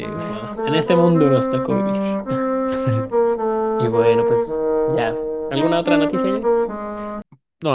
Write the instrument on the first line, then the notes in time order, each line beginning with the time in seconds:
bassoon
0.00 G#3
0.56 A3
0.85 B3
1.12 C4
1.67 G3
2.24 C4
3.10 A#3
3.36 A3
3.90 A#3
4.46 D#3
5.53 D#4
5.85 D4
6.11 C4
6.42 A#3
6.67 G#3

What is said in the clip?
güey. modo. En este mundo nos tocó vivir. Y bueno, pues ya. ¿Alguna otra noticia, Jay? No,